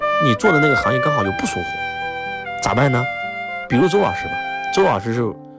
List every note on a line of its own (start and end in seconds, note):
0.00 0.39 D5
0.42 0.83 F5
0.83 1.24 D5
1.24 2.45 G5
2.45 3.68 F5
3.70 4.93 G5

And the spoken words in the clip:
你做的那个行业刚好又不属火，咋办呢？比如周老师吧，周老师是，